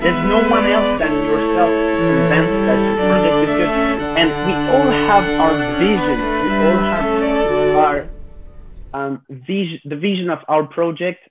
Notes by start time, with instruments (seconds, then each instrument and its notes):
0.00 cello G#3, viola B3, violin B4 E5
0.50 violin D5
0.97 cello A3, viola E4, violin A4 C#5
1.98 cello E3
2.49 cello G3
2.97 cello F#3, viola D4, violin D5
3.25 cello D3
3.46 cello A3, violin E5
3.72 viola C#4
3.98 cello D3, viola D4, violin F#5
5.48 cello D4
5.71 cello C#4
5.93 cello B3, violin B4
6.21 cello A3
6.46 cello G3, violin E5
6.95 cello A3, viola C#4, violin A4
7.21 violin D5
7.45 cello D3, viola F#4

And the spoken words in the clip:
There's no one else than yourself to convince that your project is good. And we all have our vision. We all have our um, vision the vision of our project.